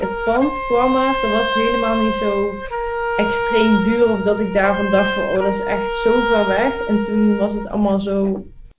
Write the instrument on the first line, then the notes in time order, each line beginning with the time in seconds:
oboe
0.00 A#4
0.40 C5
2.70 A#4
4.63 C5
5.39 A#4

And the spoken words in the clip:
Het pand kwam er, dat was helemaal niet zo extreem duur of dat ik daarvan dacht van, oh, dat is echt zo ver weg. En toen was het allemaal zo